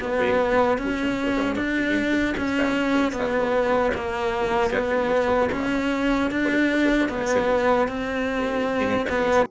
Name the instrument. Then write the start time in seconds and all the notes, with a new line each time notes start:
cello
0.00 B3
0.78 C#4
1.55 D4
2.37 C#4
3.12 B3
3.94 A#3
4.70 B3
5.52 C#4
6.30 D4
7.08 B3
7.88 C4
9.09 B3